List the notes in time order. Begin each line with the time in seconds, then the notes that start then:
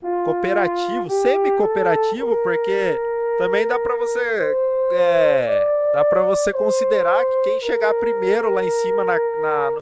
0.02 F4
1.07 G4
1.62 A4
2.19 A#4
4.38 C5
5.45 D5
6.53 C5
7.62 A#4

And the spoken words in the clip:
cooperativo, semi-cooperativo, porque também dá para você é, dá para você considerar que quem chegar primeiro lá em cima na, na, no